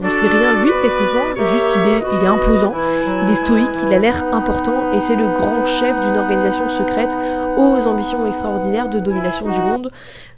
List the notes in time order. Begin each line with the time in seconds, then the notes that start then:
0.00 D4 F#4 A4 D5
0.67 B3 B4
1.35 A#3 G4 C#5 E5
1.99 B3 F#4 B4 D#5
2.69 E3 E4 G#5
3.04 F#3
3.40 G#3
3.73 E3
4.04 B3 D#4 F#5
9.07 E4 G#5
9.13 E4
9.43 D#4 F#4 F#5